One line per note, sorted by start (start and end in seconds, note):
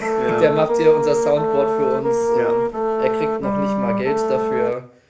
0.00 0.66 A3
0.66 1.34 A#3
1.35 2.02 A3
2.02 2.69 A#3
2.72 3.40 A3
3.41 4.04 G3
4.04 4.71 A3